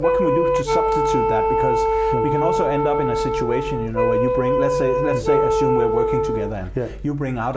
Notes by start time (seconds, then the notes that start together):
0.00 B4
0.64 A4
3.94 B4
5.22 A4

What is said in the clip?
what can we do to substitute that? Because yeah. we can also end up in a situation, you know, where you bring, let's say, let's say, assume we're working together, and yeah. you bring out